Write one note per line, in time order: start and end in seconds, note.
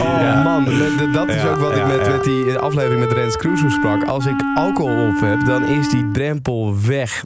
0.03 0.67 C#4
0.67 1.36 D4
1.39 2.77 G4
2.77 3.43 A4
3.43 4.12 D4
4.16 4.82 C#4
4.82 6.20 D4